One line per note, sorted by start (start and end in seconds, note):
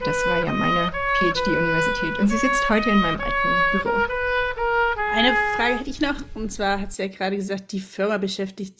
0.00 0.45 B4
0.46 0.92 D#5
0.92 1.35 C#5
1.35 2.25 B4
2.29 2.72 C#5
2.72 3.18 D#5
3.18 3.85 C#5
3.85 4.07 A#4
4.08 4.54 B4
4.56 4.96 A#4
4.96 5.87 G#4